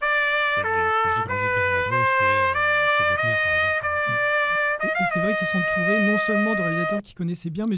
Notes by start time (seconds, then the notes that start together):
0.01 D5
0.63 A4
1.28 B4
1.91 C5
2.54 D5
3.17 D#5
3.82 D5
4.79 D#5
4.94 F5
5.10 D#5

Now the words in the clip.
le, le Gilles Grangier de Belmondo, c'est euh, Lautner, par exemple. Et, et c'est vrai qu'ils sont entourés non seulement de réalisateurs qu'ils connaissaient bien, mais